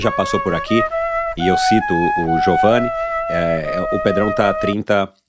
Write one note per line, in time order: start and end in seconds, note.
0.01 0.66 C#5
0.66 0.89 D#5
0.90 1.35 E5
1.38 1.80 F#5
1.80 2.25 G#5
2.25 2.70 F#5
2.70 3.60 E5
3.62 4.73 D#5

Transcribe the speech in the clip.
já passou por aqui, e eu cito o, o Giovanni, é, o Pedrão está há 30,